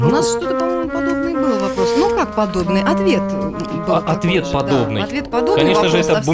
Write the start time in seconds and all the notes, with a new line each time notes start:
0.00 A#3
0.43 C4
0.86 C#4
1.33 C4
1.75 A#3
2.22 G#3
2.64 G3
3.51 G#3
4.38 C#3
5.30 D#3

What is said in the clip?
нас что-то, по-моему, подобный был вопрос. Ну, как подобный? Ответ э, был А, ответ же, да. подобный. Ответ подобный. Конечно же, это совсем-